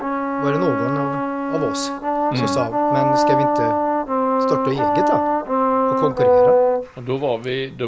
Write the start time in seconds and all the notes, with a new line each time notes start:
0.00 C#4
2.01 D4
2.36 C#4
2.70 D4
4.06 C4
4.76 D4
5.45 C4
6.14 B3